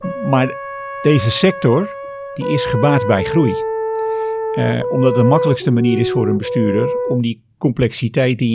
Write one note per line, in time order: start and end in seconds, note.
0.01 2.40 C#5
2.40 3.17 B4
3.17 4.77 A4
4.79 5.59 B4
5.60 6.40 F#4
6.42 7.21 B4